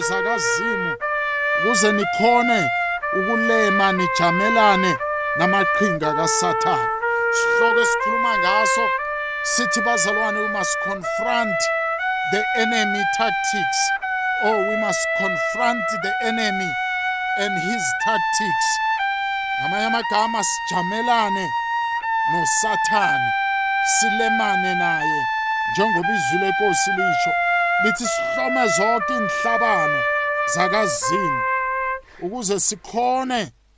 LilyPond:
\new Staff \with { instrumentName = "trumpet" } { \time 4/4 \tempo 4 = 60 ais'4 d''4 f''4 d''4 | c''4 d''4 a'4 ais'4 | c''4 d''2 e''4 | fis''4 g''4 fis''8 e''4. |
fis''2 a''4 g''4 | ais''2 a''4 g''4~ | g''4 a''4 g''4 f''4 | e''4 d''2 c''4 | }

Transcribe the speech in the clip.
zakazimu ukuze nikhone ukulema nijamelane namaqhinga kaSathane. Sihloko esikhuluma ngaso sithi bazalwane we must confront the enemy tactics. Or we must confront the enemy and his tactics. Ngamanye amagama sijamelane nosathane silemane naye njengoba izwi lenkosi lisho. Lithi sihlome zonke inhlabano zakazimu ukuze sikhone